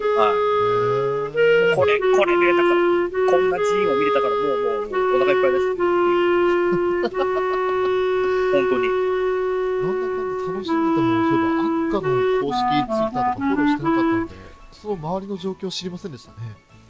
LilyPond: \new Staff \with { instrumentName = "clarinet" } { \time 4/4 \tempo 4 = 135 gis'2. ais'4 | gis'8 fis'8 f'2 fis'4 | gis'2. fis'4~ | fis'4 f'2. |
fis'1~ | fis'1 | e'2. fis'4 | b4 a8 b8 cis'8 d'8 e'4 | }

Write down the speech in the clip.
はい。へこれ、これ見れたから、こんなジーンを見れたから、もうもうもうお腹いっぱいですっていう。本当に。なんだかんだ楽しんでても、そういえば、アッカの公式ツイッターとかフォローしてなかったんで、その周りの状況知りませんでしたね。